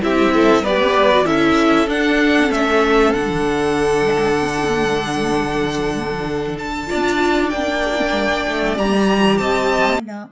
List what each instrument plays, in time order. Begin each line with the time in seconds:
0.00 cello C4, viola E4, violin G4 E5
0.33 violin A4
0.62 cello B3, viola G4, violin B4 D5
1.12 viola F#4
1.25 cello C#4, viola E4, violin A4 E5
1.87 cello D4, viola D4, violin F#5
2.50 cello A3, viola C#4, violin E5
3.12 cello D3, viola D4, violin F#5
6.58 violin A5
6.87 cello D4, viola F4, violin D5
7.49 cello A#3, viola D4, violin G5
8.48 cello A3
8.76 cello G3, viola G4, violin A#5
9.37 cello C4, violin D#5 A5